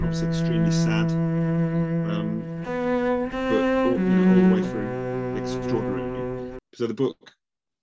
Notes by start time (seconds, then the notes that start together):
0.01 E3
2.65 B3
3.32 C4
3.96 F#3
4.62 B2